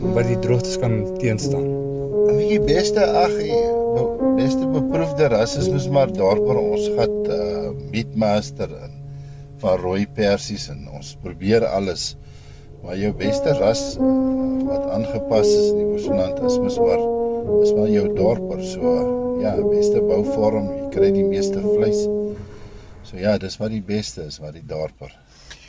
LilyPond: \new Staff \with { instrumentName = "tuba" } { \time 4/4 \tempo 4 = 86 fis2 cis4 gis4~ | gis4 ais4 c'4 cis'4 | fis4 gis2 cis4~ | cis1~ |
cis2. cis'4 | c'4 cis'4 gis4 cis'8 b8 | ais4 gis4 fis4 b4 | gis4 cis'4 g4 gis4 | }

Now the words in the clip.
wat die droogtes kan teenstaan? En wie beste ag be, beste beproefde ras is maar dorper ons gat uh Meatmaster in van rooi persies en ons probeer alles. Maar jou beste ras uh, wat aangepas is in die Boesmanland is mos maar is maar jou dorper so ja, beste bouvorm, jy kry die meeste vleis. So ja, dis wat die beste is, wat die dorper.